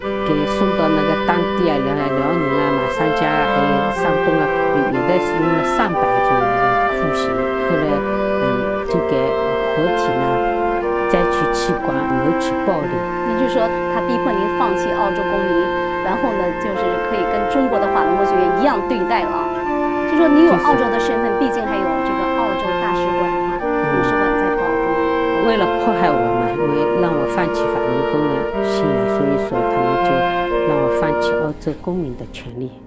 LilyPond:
<<
  \new Staff \with { instrumentName = "flute" } { \time 4/4 \tempo 4 = 61 d''2 e''4 f''4 | g''4 a''4 g''8 f''8 e''4 | d''4 e''4 f''4 g''4~ | g''4 a''2.~ |
a''4 f''4 g''4 a''4~ | a''4 g''2 a''4 | g''2 f''4 d''4~ | d''4 e''4 f''4 d''4 | }
  \new Staff \with { instrumentName = "oboe" } { \time 4/4 b'2 c''2~ | c''4 f''8 e''8 d''4. c''8 | b'4 c''2 d''4 | c''1~ |
c''1 | d''2 c''2 | d''4 c''2 ais'4~ | ais'2 c''4. ais'8 | }
  \new Staff \with { instrumentName = "clarinet" } { \time 4/4 g'2. a'4 | g'4 f'4 g'2~ | g'2 f'2 | e'4 f'2.~ |
f'4 a'4 g'4 f'4~ | f'2 e'4 f'4 | d'4 e'4 f'2~ | f'4 g'4 f'2 | }
  \new Staff \with { instrumentName = "bassoon" } { \time 4/4 g2 c'8 b8 a8 g8 | f8 e8 d8 c'8 b8 gis8 c'4 | g4 ais4 a4 ais4 | c'4 f2.~ |
f4 f'4 e'4 f'8 e'8 | d'8 c'8 ais4 c'4 f4 | ais2 a4 ais4 | a4 g4 a8 f8 ais4 | }
>>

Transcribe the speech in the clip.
给送到那个当地啊辽辽宁啊马三家啊还有山东啊有有的用了上百种那个酷刑，后来嗯就给活体呢。摘取器官，谋取暴利。您是说他逼迫您放弃澳洲公民，然后呢，就是可以跟中国的法轮功学员一样对待了？就说你有澳洲的身份，毕竟还有这个澳洲大使馆哈，领事馆在保护你。为了迫害我嘛，为让我放弃法轮功的信仰，所以说他们就让我放弃澳洲公民的权利。